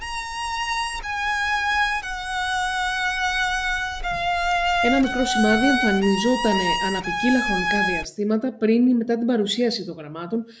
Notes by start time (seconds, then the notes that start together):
0.00 A#5
1.03 G#5
2.02 F#5
4.03 F5
5.03 F#5
6.01 A#5
7.03 G#5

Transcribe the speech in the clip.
Ένα μικρό σημάδι εμφανιζόταν αναπικύλα χρονικά διαστήματα πριν ή μετά την παρουσίαση των γραμμάτων,